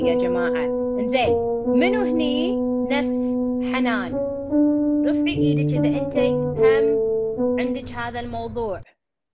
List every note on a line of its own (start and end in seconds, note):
0.00 1.23 B3
1.24 1.64 A#3
1.64 4.11 B3
4.11 4.49 C#4
4.49 5.32 D4
5.34 5.75 D3
5.75 5.92 D4
5.92 6.13 C#4
6.14 6.55 B3
6.55 7.37 A3
7.37 7.78 B3